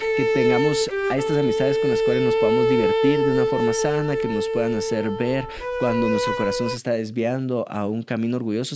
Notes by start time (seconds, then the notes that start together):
0.00 A4
0.89 G4
1.16 A4
5.59 B4